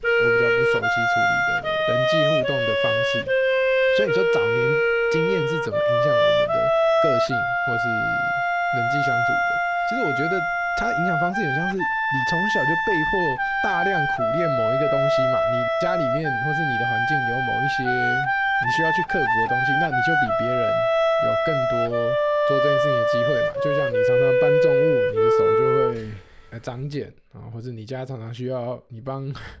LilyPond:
\new Staff \with { instrumentName = "clarinet" } { \time 4/4 \tempo 4 = 74 ais'4 f''4 dis''4 cis''4 | c''4 ais'2 d''4 | e''4 f''2.~ | f''2 g''8 a''4.~ |
a''8 g''4 e''2~ e''8 | g''2 fis''8 g''8 a''8 g''16 a''16 | g''8 fis''8 e''2 d''4~ | d''4 cis''8 b'4. a'4 | }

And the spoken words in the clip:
我比较不熟悉处理的人际互动的方式。所以你说早年经验是怎么影响我们的个性或是人际相处的？其实我觉得它影响方式有像是你从小就被迫大量苦练某一个东西嘛。你家里面或是你的环境有某一些。你需要去克服的东西，那你就比别人有更多做这件事情的机会嘛。就像你常常搬重物，你的手就会呃长茧啊，或者你家常常需要你帮